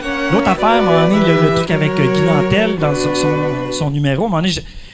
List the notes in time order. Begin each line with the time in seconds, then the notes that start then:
0.00 A#3 C#4 C#5 F#5
0.43 E5
0.54 B3 F#4 B4 D5
1.10 E3 G4 E5
1.66 F#3 F#4 A#4 C#5
2.75 B2 D4 F#4 B4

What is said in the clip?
L'autre affaire, à un moment donné, le, le truc avec euh, Guy Nantel dans son, son, euh, son numéro, à un moment donné, je-